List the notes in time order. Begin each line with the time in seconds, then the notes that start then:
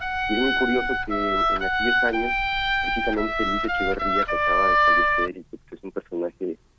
0.00 F#5
1.09 E5
1.60 F#5
2.12 G5
3.17 E5
3.67 F5
3.99 E5
4.27 D5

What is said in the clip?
Y es muy curioso que en, en aquellos años, precisamente Luis Echeverría, que acaba de fallecer y que es un personaje